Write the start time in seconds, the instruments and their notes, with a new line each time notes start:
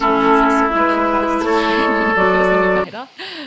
0.00 bassoon A3, clarinet C#4, oboe E4, flute A4
0.69 bassoon G#3, clarinet E4
0.76 flute B4
1.41 bassoon A3, oboe A4, flute C#5
1.78 bassoon G#3
2.15 bassoon F#3, clarinet F#4, flute D5